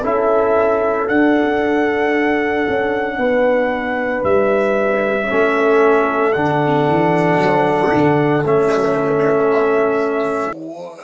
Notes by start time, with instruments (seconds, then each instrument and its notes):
0.00 tuba C#4, trombone E4, horn A4, trumpet E5
1.07 trombone D4, tuba D4, trumpet F#5
2.68 tuba C#4
3.17 tuba B3, horn B4
4.23 tuba G3, trumpet E5
5.27 tuba A3, trombone C#4, horn A4
6.32 tuba D3, trombone D4, trumpet F#5
6.88 tuba E3
7.37 tuba F#3
7.94 tuba D3
8.45 tuba A3, trombone C#4, trumpet E5